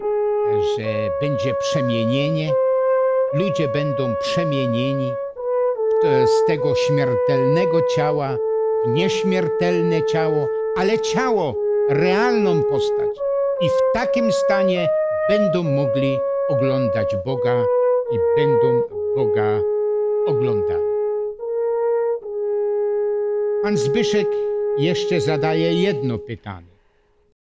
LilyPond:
\new Staff \with { instrumentName = "horn" } { \time 4/4 \tempo 4 = 73 gis'4 cis''2 c''4 | cis''2~ cis''8 b'8 a'4 | b'2 a'2~ | a'2 gis'2 |
cis''8 c''8 cis''4 dis''4 cis''4~ | cis''4 b'4 ais'4 gis'4~ | gis'2 ais'4 gis'4~ | gis'1 | }